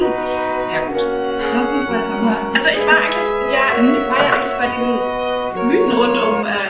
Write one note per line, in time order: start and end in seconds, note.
0.00 0.91 B3
0.00 0.91 D#4
0.00 1.39 F#4
0.00 0.93 B4
0.91 1.83 A#3
0.91 2.72 C#4
0.91 2.77 F#5
1.39 1.85 G#4
1.86 2.77 F#3
1.86 2.75 A#4
2.72 3.69 G#3
2.72 3.65 G#4
2.72 3.67 B4
2.72 4.61 E5
3.69 4.62 A#3
3.69 5.98 F#4
3.69 4.60 C#5
4.60 5.52 B3
4.60 5.52 B4
4.60 5.53 D#5
5.52 6.43 F#3
5.52 6.43 A#4
5.52 6.43 C#5
5.98 6.43 F4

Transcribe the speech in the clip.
Ja, gut. Lass uns weitermachen. Also ich war eigentlich, ja, ich war ja eigentlich bei diesen Mythen rund um, äh,